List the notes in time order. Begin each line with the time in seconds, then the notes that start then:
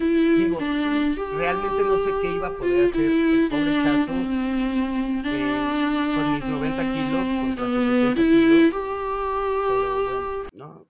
0.00 E4
0.59 D4
1.17 G4
2.62 F4
2.94 E4
3.50 D4
4.07 C4
5.24 D4
6.40 C4
7.57 B3
8.16 E4
8.71 G4